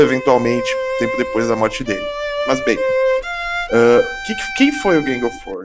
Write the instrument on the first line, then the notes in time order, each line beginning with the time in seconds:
violin
0.00 C5
1.85 D5
2.75 C5
3.22 F5
3.68 G5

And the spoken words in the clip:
eventualmente tempo depois da morte dele. Mas bem, uh, que, quem foi o Gang of Four?